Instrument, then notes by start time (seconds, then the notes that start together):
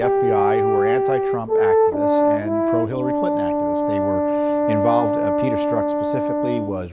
horn
0.00 G4
1.48 A4
1.92 D4
2.41 E4
2.91 D4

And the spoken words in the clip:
FBI who were anti-Trump activists and pro-Hillary Clinton activists. They were involved. Uh, Peter Strzok specifically was